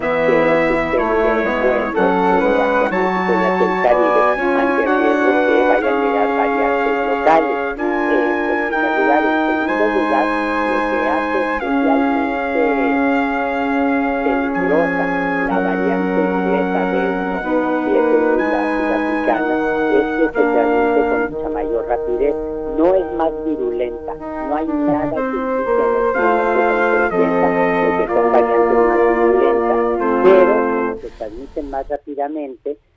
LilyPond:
<<
  \new Staff \with { instrumentName = "trumpet" } { \time 4/4 \tempo 4 = 62 e''4 cis''4 fis''4 a''4 | gis''4 fis''4 f''2 | gis''4 g''4 gis''2 | f''2. gis''4 |
fis''2. gis''4 | fis''4 f''4 g''2~ | g''2. f''4 | dis''4 d''2 c''4 | }
  \new Staff \with { instrumentName = "flute" } { \time 4/4 e'2 a'8 b'8 cis''4 | d''8 cis''4 b'8 cis''2 | ais'2 c''2 | gis'1 |
ais'2 b'2 | ais'1~ | ais'2 c''2 | a'4 f'2. | }
  \new Staff \with { instrumentName = "saxophone" } { \time 4/4 b4 a8 b8 cis'4 fis'4~ | fis'8 f'8 fis'4 gis'2 | f'4 dis'2. | cis'1~ |
cis'2 dis'2~ | dis'4 d'4 dis'2~ | dis'2. f'4 | c'4 ais2 c'4 | }
  \new Staff \with { instrumentName = "bassoon" } { \time 4/4 e4 a8 gis8 fis8 gis8 fis4 | b8 cis'8 d'4 cis'2 | d'4 dis'4 gis2 | cis'2. f4 |
fis2 b8 ais8 gis4 | dis4 ais4 dis2~ | dis4 dis'8 d'8 c'8 ais8 a4 | f4 ais2 a4 | }
>>